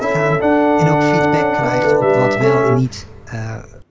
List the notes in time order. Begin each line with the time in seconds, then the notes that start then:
0.00 C#4 E4 A4 E5
0.39 D4 F#5
0.80 D3
1.20 D4
1.37 C#4
1.61 B3 B4
1.83 A3
2.00 G3 E5
2.40 A3 C#4 A4
2.61 G4